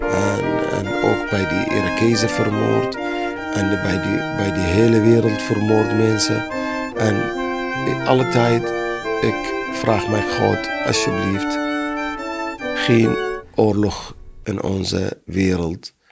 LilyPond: <<
  \new Staff \with { instrumentName = "violin" } { \time 4/4 \tempo 4 = 143 ais'2 f''4 g''4 | gis''4 g''8 f''8 dis''4 f''4 | g''1~ | g''8 gis''2 g''4 a''8~ |
a''8 g''2. f''8~ | f''8 g''2. a''8~ | a''8 g''4. a''8 g''8 fis''4~ | fis''8 g''8 a''4 g''4 fis''4 | }
  \new Staff \with { instrumentName = "trumpet" } { \time 4/4 f'4 g'4 ais'2 | c''4 d''4 c''4 ais'4~ | ais'1~ | ais'8 c''4 ais'2 c''8~ |
c''8 d''4 c''4. ais'8 a'8~ | a'8 d''4 c''2~ c''8 | d''4 e''4 cis''4 a'4~ | a'2 d''4 cis''4 | }
  \new Staff \with { instrumentName = "horn" } { \time 4/4 d'4 dis'4 f'4 dis'4~ | dis'4 d'4 g'4 f'4 | dis'1~ | dis'4. f'4 dis'4.~ |
dis'8 f'2 e'4 f'8~ | f'4. e'8 f'8 g'8 e'8 f'8~ | f'4 e'8 d'8 e'4 d'4~ | d'4 e'4 d'4 fis'4 | }
  \new Staff \with { instrumentName = "tuba" } { \time 4/4 ais4 dis'4 d'4 dis'4 | c'4 b4 c'4 d'4 | dis'4 dis2~ dis8 dis'8 | d'8 c'4 d'4 dis'4 c'8~ |
c'8 ais4 c'4 c4 f8~ | f8 ais4 a8 d'8 e'8 c'8 f'8 | d'8 b8 cis'4 a4 d'4~ | d'4 cis'4 b4 a4 | }
>>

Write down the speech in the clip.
En, en ook bij die Irakezen vermoord. En bij die, bij die hele wereld vermoord mensen. En alle tijd, ik vraag mijn God, alsjeblieft, geen oorlog in onze wereld